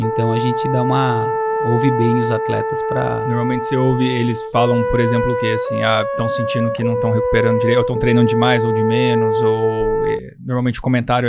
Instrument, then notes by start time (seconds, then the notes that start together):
horn
0.01 A4
4.53 B4
5.64 C#5
6.79 B4
7.92 A4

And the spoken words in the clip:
Então a gente dá uma. ouve bem os atletas pra. Normalmente você ouve, eles falam, por exemplo, o que assim, ah, estão sentindo que não estão recuperando direito, ou estão treinando demais ou de menos, ou eh, normalmente o comentário